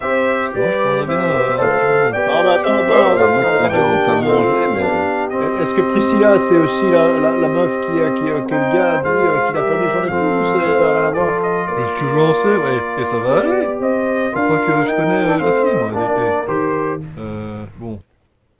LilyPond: <<
  \new Staff \with { instrumentName = "trumpet" } { \time 4/4 \tempo 4 = 113 e''4 d''4 e''4 f''4 | g''4 e''4 f''4 g''4 | f''2 dis''2~ | dis''1 |
g''4 f''4 e''4 f''4~ | f''4 d''8 dis''8 d''2~ | d''2 dis''4 f''4 | g''4 f''8 dis''8 d''4 c''4 | }
  \new Staff \with { instrumentName = "horn" } { \time 4/4 c''4 b'4 c''2 | d''4 c''2 g'4 | f'4 g'2.~ | g'1 |
c''2 ais'4 a'4 | c''4 a'4 ais'2~ | ais'4 d''4 c''4 ais'4~ | ais'4 c''4 ais'2 | }
  \new Staff \with { instrumentName = "trombone" } { \time 4/4 g'2. a'4 | g'2 f'8 dis'8 d'4 | c'4 d'4 c'2~ | c'1 |
dis'4 f'4 g'4 c'4~ | c'4 f'2.~ | f'4 g'2 f'4 | dis'8. d'16 c'4 d'4 g'4 | }
  \new Staff \with { instrumentName = "tuba" } { \time 4/4 c'4 g4 c'8 b8 a4 | b4 c'4 a4 ais4 | a4 b4 c'2~ | c'1~ |
c'4 gis4 g4 f4 | a4 f4 ais2~ | ais4 b4 c'4 d'4 | dis'4 a4 ais4 dis4 | }
>>